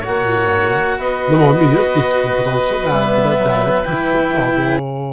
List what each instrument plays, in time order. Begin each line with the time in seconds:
0.00 cello F#4, oboe C#5, clarinet F#5
0.07 bassoon A#3
0.97 bassoon B3, oboe B4, clarinet D#5
2.89 bassoon G3, cello B3, clarinet E5
3.38 bassoon F#3
3.84 bassoon E3, cello E4, clarinet G5